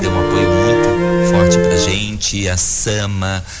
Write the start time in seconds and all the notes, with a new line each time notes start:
0.00 D3 F4 A#4 D5
0.51 D#3
0.95 F3 C5
1.46 A4
1.70 D#4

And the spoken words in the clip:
deu um apoio muito forte para gente, a Sama,